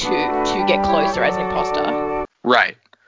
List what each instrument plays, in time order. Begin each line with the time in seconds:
0.00 bassoon B3, saxophone D4, flute F#4 B4
0.27 bassoon A3
0.57 bassoon G3, flute G4
0.84 saxophone E4, flute C#5
1.12 bassoon F#3, saxophone F#4, flute A4 D5
1.70 bassoon D3